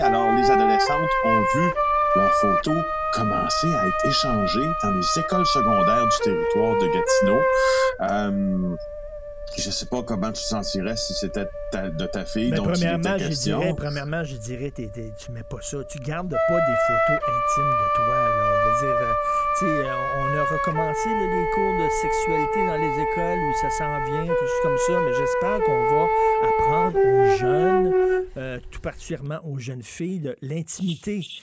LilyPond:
\new Staff \with { instrumentName = "flute" } { \time 4/4 \tempo 4 = 68 g'4 c''4 d''4 dis''4~ | dis''2 d''4 ais'4 | c''4 d''2.~ | d''1~ |
d''2~ d''8 e''4 d''8~ | d''2~ d''8 cis''4 a'8~ | a'2.~ a'8 b'8~ | b'4 a'4. g'8 fis'4 | }